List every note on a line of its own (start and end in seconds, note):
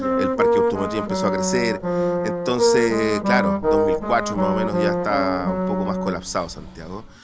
0.00 0.36 C4
0.36 0.73 A#3
0.73 1.07 G#3
1.07 1.80 F#3
1.82 2.54 F3
2.57 2.89 A#3
2.89 3.22 G#3
3.22 3.58 G3
3.62 3.98 D#3
4.01 4.35 G#3
4.35 4.71 F#3
4.71 5.07 F3
5.07 5.43 C#3
5.44 6.16 F#3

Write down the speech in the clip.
el parque automotriz empezó a crecer. Entonces, claro, 2004 más o menos ya está un poco más colapsado Santiago.